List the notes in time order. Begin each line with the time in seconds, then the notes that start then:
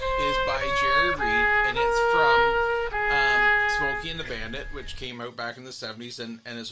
0.00 C5
0.59 C#5
1.18 G#4
1.74 A#4
2.91 G#4